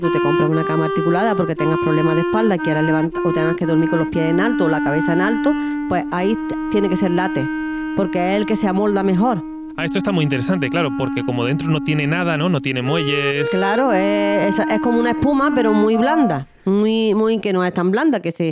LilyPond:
\new Staff \with { instrumentName = "clarinet" } { \time 4/4 \tempo 4 = 117 f'4 g'2 f'4~ | f'4 dis'4 f'4 dis'4 | d'1 | dis'1~ |
dis'2. cis'4~ | cis'1~ | cis'4 gis'4 ais'4 dis'4~ | dis'2 d'4 ais4 | }